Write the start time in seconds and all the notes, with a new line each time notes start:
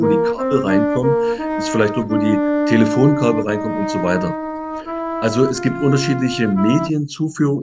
0.00 A#3
0.37 C4
0.66 D4
1.01 A#3
1.37 D#4
2.08 D4
3.45 D#4
4.85 E4
5.53 F4
6.55 E4